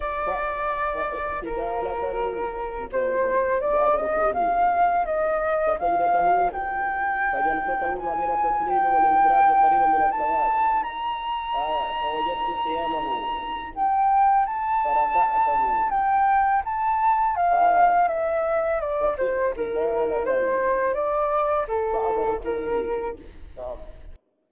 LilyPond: \new Staff \with { instrumentName = "flute" } { \time 4/4 \tempo 4 = 83 d''2 ais'2 | c''4 d''8 dis''8 f''4 dis''4 | f''4 g''2 gis''4 | g''2 a''4 ais''4~ |
ais''2. g''4 | a''2 g''4 a''4 | f''4 e''4 d''8 c''8 ais'4 | c''4 d''4 a'4 ais'4 | }